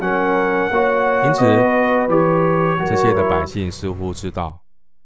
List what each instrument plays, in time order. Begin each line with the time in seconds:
0.00 tuba F#3, trombone C#4, horn A#4, trumpet F#5
0.70 tuba A#3, trombone F#4, horn C#5
1.37 tuba B3, horn B4, trumpet D#5
2.08 tuba E3, trombone G4, trumpet C#5
2.78 tuba F#3, trombone F#4, horn A#4
3.14 trombone E4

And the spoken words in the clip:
因此这些的百姓似乎知道